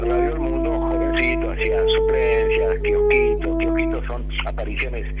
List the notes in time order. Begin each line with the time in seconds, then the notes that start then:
0.00 F4
0.31 E4
1.57 A4
2.80 G#4
3.39 E4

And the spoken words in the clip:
Radio El Mundo jovencito, hacía suplencias, kiosquitos. Kiosquitos son apariciones